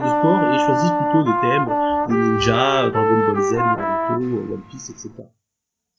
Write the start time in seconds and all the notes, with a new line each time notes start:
0.00 D4
1.25 F4
1.67 D4
2.09 G4
2.93 A4
3.35 G4
3.56 F4
3.78 E4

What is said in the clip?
de sport et choisissent plutôt des thèmes des ninjas, Dragon Ball Z, Naruto, One Piece, etc.